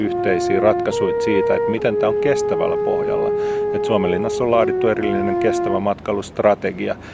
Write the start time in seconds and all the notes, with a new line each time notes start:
0.00 F4
0.88 A#4
1.77 G#4
4.50 F#4
4.92 F4